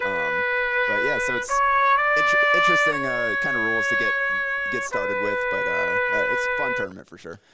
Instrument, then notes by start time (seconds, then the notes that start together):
trumpet
0.00 B4
1.48 C#5
1.97 D5
2.92 C#5
4.91 B4